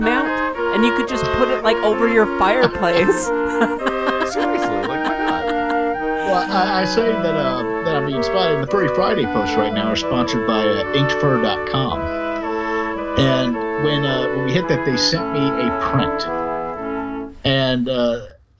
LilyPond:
<<
  \new Staff \with { instrumentName = "flute" } { \time 4/4 \tempo 4 = 111 ais'8 c''8 cis''4 dis''4 cis''4~ | cis''4 c''4 ais'4 dis''4 | f''4 g''4 f''4 g''4 | gis''4 e''4 cis''4 e''4 |
d''4 fis''4 e''8 d''8 cis''4 | d''2 e''4 cis''4 | d''4 cis''4 b'2 | a'2 gis'4 a'4 | }
  \new Staff \with { instrumentName = "oboe" } { \time 4/4 fis'8 gis'8 ais'4 c''4 ais'8 a'8 | ais'4 a'4 f'4 c''4 | ais'1 | b'2 a'4 cis''4 |
b'2. a'4~ | a'2 b'4 a'4 | b'4 a'2 gis'4 | e'1 | }
  \new Staff \with { instrumentName = "clarinet" } { \time 4/4 dis'4 f'4 fis'4 f'4~ | f'4. dis'8 d'4 g'4 | f'4 dis'4 d'4 dis'4~ | dis'4 e'4. fis'8 g'4 |
fis'4 d'4 e'2 | fis'2 e'2~ | e'2 fis'4 e'8 d'8 | cis'2 b4 cis'4 | }
  \new Staff \with { instrumentName = "bassoon" } { \time 4/4 dis'4 ais4 a4 ais8 c'8 | cis'8 dis'8 f'8 f8 ais4 c'4 | d'4 dis'4 ais4 dis4 | g8 fis8 g4 a4 ais4 |
b4. a8 g8 e8 a4 | d2 gis4 a4 | gis4 a4 d4 e4 | a,4 cis8 d8 e4 a,4 | }
>>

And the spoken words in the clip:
mount, and you could just put it like over your fireplace. Seriously, like why not? Well, I, I say that uh, that I'm being spotted. And the Furry Friday posts right now are sponsored by uh, InkedFur.com. And when uh, when we hit that, they sent me a print, and uh,